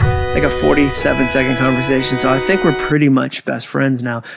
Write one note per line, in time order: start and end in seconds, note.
0.00 0.98 B3
0.00 0.97 F#4
0.00 2.92 B4
0.00 1.00 D#5
0.97 1.95 E4
0.97 1.94 E4
0.97 1.99 G#5
1.94 2.92 D#4
1.94 2.92 F#4
1.94 2.92 F#5